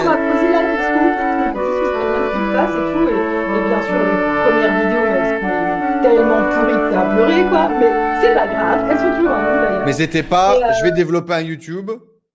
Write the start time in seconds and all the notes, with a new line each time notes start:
0.00 C#4 E4 A4 E5
0.77 D4 F#5
1.13 C#4 E4
1.53 B3 F#4 B4 D5
1.92 A3
2.32 G3 E4
2.70 E3
3.07 A3 A4 C#5
3.46 G3
3.86 F#3 D4 D5
4.25 D3
4.61 A3 E5
5.01 C#4
5.40 D4 F#5
5.78 C#4
6.15 B3 F#4 D5
6.54 A3
6.92 G3 B4 E5
7.30 F#5
7.50 G5
7.67 A3 A4 F#5
8.45 A2 C#4 E5
8.88 G4
9.23 D3 A3 F#4 D5